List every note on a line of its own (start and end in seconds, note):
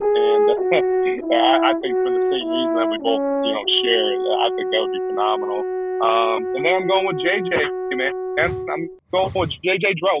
0.01 0.57 G#4
0.57 1.17 F#4
1.21 1.80 E4
1.80 2.39 F#4
2.39 2.99 E4
2.99 3.59 C#4
3.62 8.99 F#4